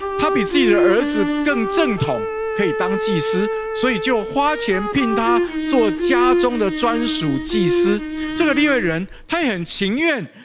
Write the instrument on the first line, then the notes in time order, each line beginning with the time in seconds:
viola
0.00 G4
0.50 F4
0.97 D4
1.48 G4
1.97 A4
4.47 A#4
4.71 G#4
4.99 G4
5.24 F4
5.47 D#4
5.99 F4
6.48 D#4
7.50 F4
7.97 D#4